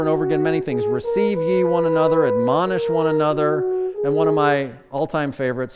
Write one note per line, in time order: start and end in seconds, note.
0.00 0.65 F#4
0.67 1.00 G#4
1.03 1.33 A#4
1.33 2.63 B4
2.63 3.28 A#4
3.30 3.94 F#4
3.94 4.59 G#4